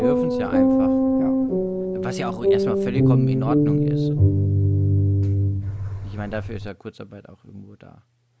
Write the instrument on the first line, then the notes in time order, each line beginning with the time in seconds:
tuba
0.00 B3
0.51 C4
1.49 F#3
2.42 G3
2.97 C3
3.46 D3
4.17 G2